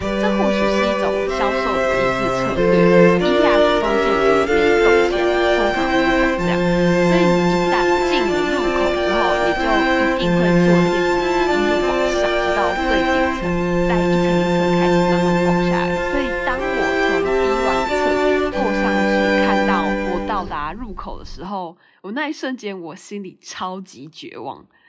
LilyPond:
<<
  \new Staff \with { instrumentName = "violin" } { \time 4/4 \tempo 4 = 94 d''2 e''2 | c''4 d''4 e''4 f''4 | g''2 a''2~ | a''2 g''2 |
a''2. g''4~ | g''4 a''2.~ | a''2 g''4 a''4~ | a''4 g''2. | }
  \new Staff \with { instrumentName = "violin" } { \time 4/4 b'2 c''2 | a'4 ais'2 a'4 | d''4 c''2.~ | c''4 d''2 c''4~ |
c''2 d''2 | c''1~ | c''2. e''4 | d''4 b'2. | }
  \new Staff \with { instrumentName = "viola" } { \time 4/4 g'1 | f'2 g'4 f'4~ | f'4 e'4 f'2~ | f'2. e'4 |
f'1 | e'4 f'2.~ | f'2 g'2 | fis'4 d'2. | }
  \new Staff \with { instrumentName = "cello" } { \time 4/4 g2 c'4 c4 | f4 d'4 cis'4 d'8 c'8 | ais4 c'4 f2 | f'8 e'8 d'8 c'8 ais4 c'4 |
f4 f'8 e'8 d'8 c'8 ais4 | c'4 f2.~ | f4 f'4 e'4 c'4 | d'4 g2. | }
>>